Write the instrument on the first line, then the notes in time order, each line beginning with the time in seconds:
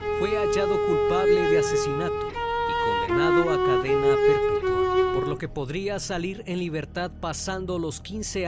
violin
0.00 G#4
2.34 A#4
3.08 F4
3.45 F#4
3.87 G#4
4.62 F#4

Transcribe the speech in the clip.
fue hallado culpable de asesinato y condenado a cadena perpetua, por lo que podría salir en libertad pasando los 15